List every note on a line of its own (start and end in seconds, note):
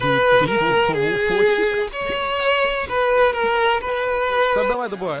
0.00 0.45 B4
0.45 0.93 A#4
0.93 1.88 G#4
1.92 2.87 C#5
2.88 3.32 B4
3.32 3.80 A#4
3.81 4.74 B4